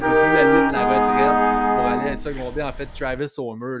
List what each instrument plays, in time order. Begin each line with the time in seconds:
0.00 bassoon D#3, clarinet D#4, oboe G4, flute A#4
0.37 clarinet C#4
0.71 bassoon G#3, clarinet B3, oboe D#4, flute G#4